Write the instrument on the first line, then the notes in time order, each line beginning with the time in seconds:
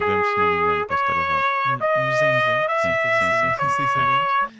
trumpet
0.00 G#4
0.89 C#5
1.80 D#5
2.68 E5
3.58 C#5